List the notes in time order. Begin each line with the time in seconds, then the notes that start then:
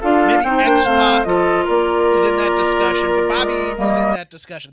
0.00 D4 F4 A4 F5
0.43 C4 D#4 C5 G5
0.62 A#3 D4
0.84 A3 C4 F5
1.23 F3 F4 A4 D#5
1.64 A#3 A#4 D5
3.37 G#3
3.75 G3 A#3 D#5